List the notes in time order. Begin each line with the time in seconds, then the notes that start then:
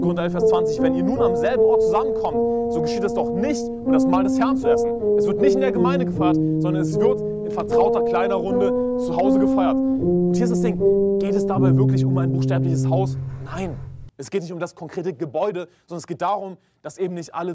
0.00 F3
0.38 A3
0.77 C4
1.16 A#3
1.54 A3
2.31 A#3
3.85 C4
4.63 A#3
4.99 G#3
5.38 G3
5.74 F3
6.15 D#3
6.91 G#3
7.70 A#3
8.49 B3
9.22 C4
10.00 F3
10.79 G3
11.55 C3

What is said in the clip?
Korinther 11, Vers 20, wenn ihr nun am selben Ort zusammenkommt, so geschieht es doch nicht, um das Mahl des Herrn zu essen. Es wird nicht in der Gemeinde gefeiert, sondern es wird in vertrauter kleiner Runde zu Hause gefeiert. Und hier ist das Ding, geht es dabei wirklich um ein buchstäbliches Haus? Nein, es geht nicht um das konkrete Gebäude, sondern es geht darum, dass eben nicht alle